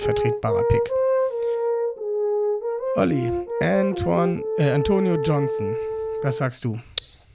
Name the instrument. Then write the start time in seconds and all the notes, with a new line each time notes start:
horn
0.00 G#4
0.47 A#4
0.88 C5
1.30 A#4
1.96 G#4
2.61 A#4
2.78 C5
3.03 F4
3.46 A#4
3.71 C5
3.91 F4
4.12 G4
4.34 A4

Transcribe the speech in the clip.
vertretbarer Pick. Olli, Antoine, äh, Antonio Johnson, was sagst du?